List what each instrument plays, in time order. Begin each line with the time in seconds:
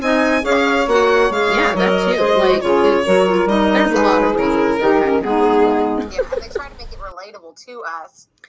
0.00 bassoon C4, clarinet D#4, saxophone D#5, violin G#5
0.41 bassoon C#4, clarinet G#4, saxophone C#5, violin F5
0.86 bassoon A#3, clarinet F#4, violin F#5
1.30 bassoon G#3, clarinet G#4, violin F5
1.74 bassoon F#3, clarinet A#4, violin D#5
2.16 bassoon G#3, clarinet G#4, saxophone C5
2.38 clarinet F#4
2.60 bassoon C#3, clarinet F4, saxophone G#4, violin C#5
3.04 bassoon F#3, clarinet F#4, saxophone A#4
3.27 clarinet F4
3.45 bassoon G3, clarinet D#4, violin D#5
3.91 bassoon G#3, saxophone G#4, violin B4
4.36 bassoon C#3, clarinet E4, violin A#4
4.79 bassoon D#3, clarinet D#4, saxophone G4
5.01 clarinet C#4
5.21 bassoon G#3, clarinet B3, saxophone D#4, violin G#4